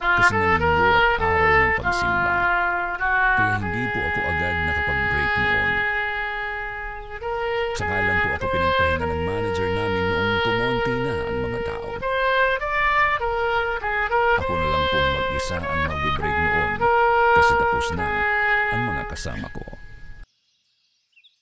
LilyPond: \new Staff \with { instrumentName = "oboe" } { \time 4/4 \tempo 4 = 100 f'8 a'8 ais'4 a'4 f'4~ | f'4 fis'4 gis'2~ | gis'1 | ais'4 gis'4 c''4 ais'4~ |
ais'1 | c''4 d''4 ais'4 gis'8 ais'8 | c''2 cis''8 dis''8 gis'4 | ais'2 gis'2 | }